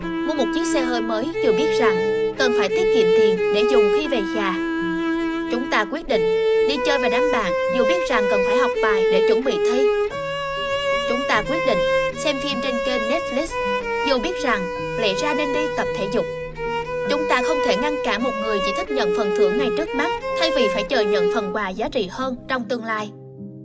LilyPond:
\new Staff \with { instrumentName = "violin" } { \time 4/4 \tempo 4 = 89 e'2 a'4. gis'8 | a'4 gis'4 e'2~ | e'4 a'4 b'4 c''4 | b'4 a'4 gis'4 cis''4~ |
cis''4 c''4 cis''2 | b'8 ais'8 b'2.~ | b'8 ais'8 b'2 cis''4 | gis'4. ais'8 c''4 gis'4 | }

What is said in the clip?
mua một chiếc xe hơi mới dù biết rằng cần phải tiết kiệm tiền để dùng khi về già. Chúng ta quyết định đi chơi và đám bạn dù biết rằng cần phải học bài để chuẩn bị thi. Chúng ta quyết định xem phim trên kênh Netflix dù biết rằng lẽ ra nên đi tập thể dục. Chúng ta không thể ngăn cản một người chỉ thích nhận phần thưởng ngay trước mắt thay vì phải chờ nhận phần quà giá trị hơn trong tương lai.